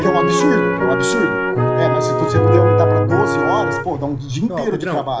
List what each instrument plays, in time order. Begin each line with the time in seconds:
0.00 tuba F3, trombone C#4, horn G#4, trumpet C#5
0.39 trumpet B4
0.76 tuba F#3, horn F#4, trumpet A#4
1.55 tuba B2, trombone D#4, trumpet G#4
2.33 tuba G#2, trombone B3, horn F4
2.69 horn D#4
3.06 tuba C#3, trombone C#4, horn F4, trumpet A#4